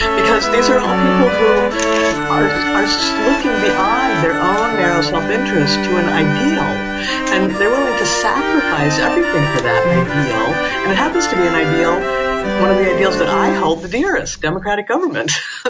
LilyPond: <<
  \new Staff \with { instrumentName = "violin" } { \time 4/4 \tempo 4 = 140 e''2 d''2 | cis''4 fis''2 a''4 | g''2 fis''2 | g''1~ |
g''4. ais''2 g''8~ | g''8 a''4 ais''4 c''4 g''8~ | g''2 f''2 | e''4 d''4 c''2 | }
  \new Staff \with { instrumentName = "trumpet" } { \time 4/4 a'4 e'4 a'4 b'4 | a'1 | b'4 a'2. | b'1~ |
b'8 c''4 d''2 ais'8~ | ais'8 dis''8 d''4. c''4 b'8 | c''8 d''8 c''8 b'8 a'4 g'4~ | g'2~ g'8 fis'8 g'4 | }
  \new Staff \with { instrumentName = "cello" } { \time 4/4 cis'4 b4 cis'4 b4 | e'4 d'2 e'4 | d'4 e'4 d'2~ | d'1~ |
d'8 dis'4 f'2 g'8 | f'8 dis'4 f'8 g'8 a'8 g'8 f'8 | e'8 d'8 g'8 e'8 f'8 e'8 d'4 | c'4 b4 c'8 d'8 e'4 | }
  \new Staff \with { instrumentName = "cello" } { \time 4/4 a4 gis4 fis4 gis4 | a4 d4 d'4 cis'4 | b4 cis'4 d'4 d4 | g1~ |
g8 c'4 ais2 dis'8 | d'8 c'4 d'8 e'8 f'8 f8 d'8 | c'8 b8 e'8 c'8 d'8 c'8 b4 | c'4 g4 a4 g4 | }
>>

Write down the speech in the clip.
because these are all people who are, are looking beyond their own narrow self-interest to an ideal. And they're willing to sacrifice everything for that ideal. And it happens to be an ideal one of the ideals that I hold the dearest, democratic government.